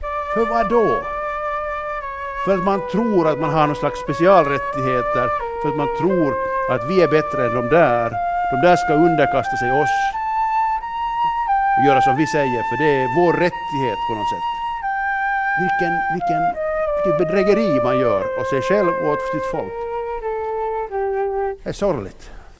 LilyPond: \new Staff \with { instrumentName = "flute" } { \time 4/4 \tempo 4 = 89 d''4 cis''8 d''4. cis''4 | b'2 cis''4 d''4 | ais'4 c''4 d''2 | f''2 g''4 a''4 |
ais''4 g''4 a''2 | ais''2 g''2 | f''8 dis''8 d''8 dis''8 d''4 c''4~ | c''4 ais'4 a'4 g'4 | }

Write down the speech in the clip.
För vad då? För att man tror att man har någon slags specialrättigheter, för att man tror att vi är bättre än de där. De där ska underkasta sig oss och göra som vi säger, för det är vår rättighet på något sätt. Vilken, vilken, vilket bedrägeri man gör åt sig själv och åt sitt folk. Det är sorgligt.